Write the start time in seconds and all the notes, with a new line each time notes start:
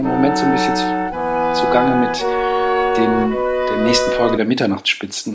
0.00 F#3 D#4 A4 F#5
1.11 E3 B3 B4 G#5
2.17 A#3 F#4 C#5 F#5
3.28 B3 B4 D#5